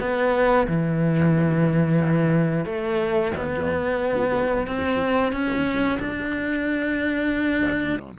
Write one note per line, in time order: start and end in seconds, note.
0.00 0.67 B3
0.67 2.65 E3
2.65 3.31 A3
3.36 4.67 B3
4.67 5.32 C4
5.32 5.98 C#4
5.99 7.99 D4